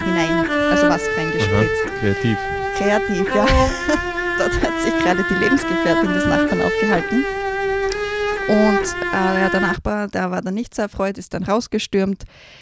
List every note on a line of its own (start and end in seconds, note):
0.00 0.46 E4
0.47 0.93 D4
0.93 1.86 A4
1.87 3.27 G4
3.29 3.68 C4
3.68 4.62 F4
4.64 5.11 E4
5.12 5.59 F4
5.60 6.05 E4
6.05 6.48 D4
6.48 6.95 A4
6.98 7.90 G4
7.90 8.36 G#4
8.36 8.83 G4
8.84 9.76 F4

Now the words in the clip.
hinein, also Wasser reingespritzt. Aha, kreativ. Kreativ, ja. Dort hat sich gerade die Lebensgefährtin des Nachbarn aufgehalten. Und äh, der Nachbar, der war dann nicht sehr erfreut, ist dann rausgestürmt.